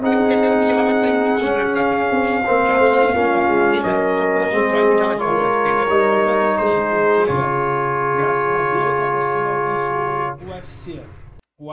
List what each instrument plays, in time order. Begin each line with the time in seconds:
0.00 tuba C4, trombone D#4, horn G#4, trumpet F#5
1.40 tuba C#4, trombone C#4
1.75 trumpet F5
2.11 tuba C4
2.45 tuba A#3, trombone C4, horn C5
2.79 tuba A3
3.13 tuba A#3, trombone C#4, horn F4
3.47 tuba G#3
3.83 tuba F#3, horn A#4, trumpet D#5
4.51 tuba G#3, trombone C4, horn G#4
5.18 trombone F4, horn A#4, trumpet C#5
5.88 tuba G3, trombone D#4
6.57 tuba G#3, horn G#4, trumpet C5
7.26 tuba C#3, trombone F4, trumpet C#5